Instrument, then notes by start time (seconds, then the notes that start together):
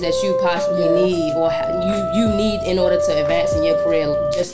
horn
0.00 C5
0.55 D5
1.12 E5
2.78 D5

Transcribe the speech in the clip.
that you possibly Yes. need or ha- you you need in order to advance in your career, just